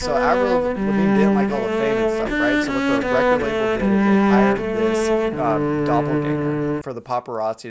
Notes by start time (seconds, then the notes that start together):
0.01 B3
0.75 G3
1.49 A3
2.29 D4
2.66 C#4
3.02 B3
3.41 A3
3.80 G3
4.56 A3
5.32 D3